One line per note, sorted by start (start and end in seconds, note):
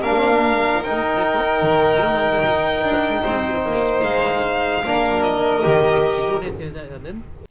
0.00 0.82 A#3
0.00 0.84 D4
0.00 3.20 A#4
0.00 0.82 F5
0.82 1.62 D#4
0.82 4.85 D#4
0.82 4.03 G5
1.62 2.42 D#3
2.44 2.83 D#4
2.83 3.23 D4
3.22 3.65 C4
3.22 4.82 C5
3.65 4.03 A#3
4.03 4.83 G#3
4.03 5.22 F5
4.83 5.63 A#3
4.83 5.62 D4
4.83 6.46 A#4
5.22 6.42 D#5
5.62 6.45 D#3
5.62 6.42 G4